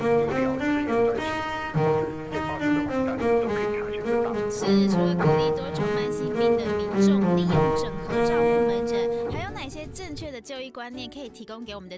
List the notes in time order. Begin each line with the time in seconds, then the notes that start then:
0.00 A#3
0.31 C4
0.60 D4
0.87 A#3
1.18 D#4
1.74 D#3
2.32 D#4
2.60 D4
2.88 C4
3.20 A#3
3.47 G#3
4.04 A#3
4.32 G#3
4.63 G3
4.91 F3
5.24 D#3
5.77 G#3
6.34 A#3
6.63 G#3
6.93 G3
7.22 F3
7.52 D#3
8.11 A#3